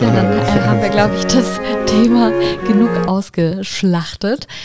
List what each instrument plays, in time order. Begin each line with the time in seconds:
0.00 horn C#4, cello C#4, viola G#4, flute F5
0.27 cello C4
0.54 cello A#3, viola A#4
0.77 cello G#3
1.02 cello F#3, flute D#5
1.53 cello G#3, horn C4, viola G#4
1.80 viola F#4
2.06 cello C#3, horn C#4, viola F4, flute C#5
2.58 cello F#3, horn A#3, viola F#4
2.83 cello F3, viola G#4